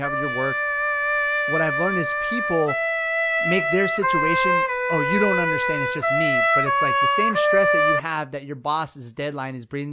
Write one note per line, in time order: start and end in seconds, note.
0.02 2.67 D5
2.67 4.00 E5
4.02 4.67 C5
4.67 6.00 B4
6.01 6.65 E5
6.65 7.32 C#5
7.34 8.00 D5